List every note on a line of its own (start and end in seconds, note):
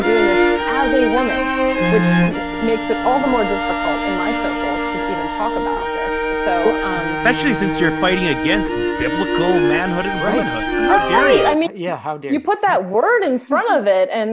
0.00 0.59 D4
0.00 0.59 F4
0.00 1.15 A#4
0.00 0.58 F5
0.58 1.17 D#4
0.58 2.31 D#4
0.58 1.73 G5
1.15 1.76 C4
1.15 2.31 C5
1.74 2.30 F3
1.74 2.31 G#5
2.30 5.77 A#3
2.30 5.77 D4
2.30 10.98 A#4
2.30 5.79 F5
5.79 8.67 D#4
5.79 6.95 D#4
5.79 8.68 G5
6.96 8.08 D#3
8.08 8.66 D#4
8.68 9.83 D4
8.68 8.96 F4
8.68 9.54 A#5
8.96 9.24 D#4
9.27 9.81 F4
9.55 9.82 G#5
9.81 10.67 D#4
9.81 10.70 D#4
9.81 11.54 G5
10.67 10.97 D4
10.67 10.96 F4
10.97 11.26 C4
10.97 11.54 G4
10.97 11.54 D#5
11.26 11.54 A#3